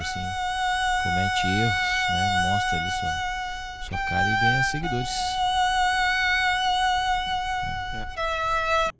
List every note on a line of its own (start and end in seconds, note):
0.00 3.89 F#5
3.92 4.82 G5
4.82 8.16 F#5
8.16 8.90 E5